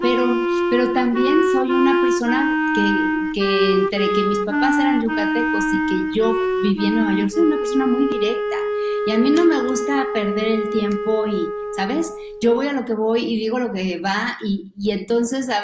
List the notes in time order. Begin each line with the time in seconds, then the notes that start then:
0.00 F4
1.12 F#4
1.65 F4
2.24 D#4
3.36 G4
3.93 G#4
4.47 D4
5.05 D#4
6.18 F#4
6.74 D#4
7.28 G#4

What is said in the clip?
Pero, pero también soy una persona que, que, entre que mis papás eran yucatecos y que yo viví en Nueva York, soy una persona muy directa. Y a mí no me gusta perder el tiempo y, ¿sabes? Yo voy a lo que voy y digo lo que va y, y entonces a